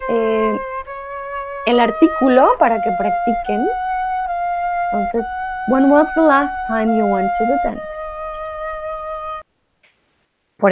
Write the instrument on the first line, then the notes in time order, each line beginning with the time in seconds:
flute
0.00 C5
0.85 C#5
1.70 D#5
2.58 F5
3.44 F#5
4.27 F5
5.16 F#5
6.85 F5
7.73 D#5